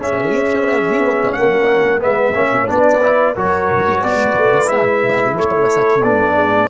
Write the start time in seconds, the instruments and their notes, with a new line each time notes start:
0.00 tuba C#4, trombone C#4, horn G#4, trumpet E5
0.99 tuba B3
1.32 tuba A#3, horn A#4, trumpet F#5
1.99 tuba G#3, trombone B3, horn B4, trumpet E5
2.34 tuba A#3, trombone C#4, horn C#5
2.66 tuba B3, trombone D4, horn B4, trumpet D5
3.01 trombone E4
3.33 tuba F#3, trombone F#4, horn A#4, trumpet C#5
3.99 tuba B3, horn B4, trumpet D5
4.37 tuba A3
4.66 tuba G#3, trombone E4, trumpet E5
5.34 tuba A3, horn A4, trumpet C#5
6.02 tuba B3, trombone D4, trumpet D5
6.34 horn G#4